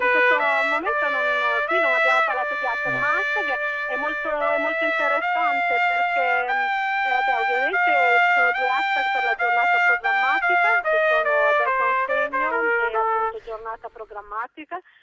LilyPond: \new Staff \with { instrumentName = "trumpet" } { \time 4/4 \tempo 4 = 144 b'4 e''4 d''2 | e''4. d''2~ d''8~ | d''2~ d''8 e''4.~ | e''8 f''2. g''8~ |
g''2~ g''8 f''4.~ | f''8 g''2 f''4. | g''4 f''4 dis''4 d''4 | c''4 d''8 c''8 ais'4 a'4 | }